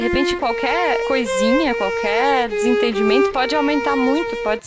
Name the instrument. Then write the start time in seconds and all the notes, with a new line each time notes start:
violin
0.00 F4
0.42 A#4
1.25 C5
1.64 A#4
2.50 G#4
2.93 G4
3.33 A#4